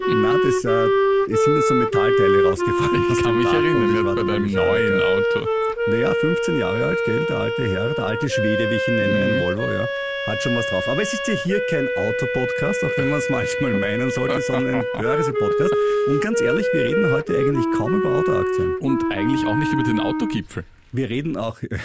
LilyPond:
\new Staff \with { instrumentName = "clarinet" } { \time 4/4 \tempo 4 = 94 fis'4 g'4 a'4 g'4 | f'2. ais'4~ | ais'8 a'8 ais'2.~ | ais'4 c''2 cis''4~ |
cis''2 b'2~ | b'2.~ b'8 a'8 | gis'4. ais'8 b'8 ais'8 gis'8 e'8 | fis'4. e'8 dis'2 | }